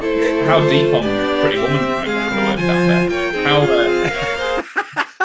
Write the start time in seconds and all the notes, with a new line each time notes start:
0.00 A3 E4 A4 C5
0.51 F4
1.01 B3 D4 G4 D5
1.53 C4 E5
2.04 G#3 G#4 F5
2.31 G3 A#4
2.56 F3 F4 C5 G#5
3.08 A#3 C#5 G5
3.31 C4 D#4 G#4
3.60 C#4 F4 F5
3.83 C4
4.08 A#3 A#4 C#5
4.36 G#4 C5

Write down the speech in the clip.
I mean, how deep on Pretty Woman? I could have worded that better. How uh,